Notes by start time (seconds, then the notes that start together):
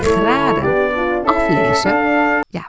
0.00 A3 E4 C#5
0.33 A4
0.60 B3 D4 G4 D5
0.95 F4
1.22 C#4 E4 A4 E5
1.51 A3 C#4
1.83 D4 F5